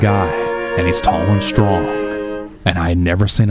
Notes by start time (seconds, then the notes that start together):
0.00 A#3 F4 A#4 C#5
0.99 G3 D#4
1.49 G#3 G#4 C5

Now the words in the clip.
guy and he's tall and strong, and I had never seen